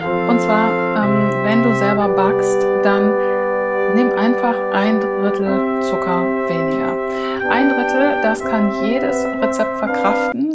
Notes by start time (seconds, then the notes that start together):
0.00 F3 C4 A4 F5
1.00 C3 G4 E5
2.00 G3 B3 D5
5.45 C4 E5
7.39 B3 D4 G5
8.39 C4 E5
8.88 B3
9.37 C4 C5
9.86 D4 B4 F5